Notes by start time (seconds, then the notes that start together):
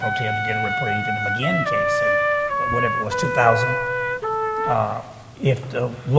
0.00 F#5
1.41 E5
1.65 D5
2.49 C#5
3.10 B4
4.22 A4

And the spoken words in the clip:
pro tem, did a reprieve in the McGinn case, and whatever it was, 2000. Uh, if the